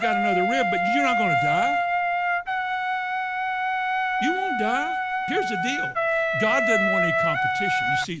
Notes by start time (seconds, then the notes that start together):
0.00 F5
2.45 F#5
5.95 E5
7.34 F#5